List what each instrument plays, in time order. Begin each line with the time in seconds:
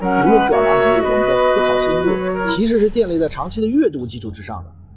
0.00 bassoon F#3, clarinet C#4, oboe A#4, flute F#5
0.24 bassoon G#3, oboe B4
0.48 bassoon A#3, clarinet F#4, oboe C#5, flute E5
1.01 bassoon B3, oboe B4, flute D#5
1.53 bassoon B2
2.05 bassoon F#3, flute C#5
2.34 oboe A#4
2.43 clarinet E4